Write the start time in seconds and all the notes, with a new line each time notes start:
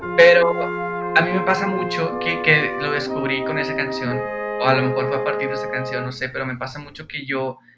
0.00 F3 F4 G#4 F5
1.01 C5
2.06 B3 D5
2.56 G4
3.04 C4 D#4 D#5
4.08 G#3 G#4 C5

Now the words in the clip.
Pero a mí me pasa mucho que, que lo descubrí con esa canción, o a lo mejor fue a partir de esa canción, no sé, pero me pasa mucho que yo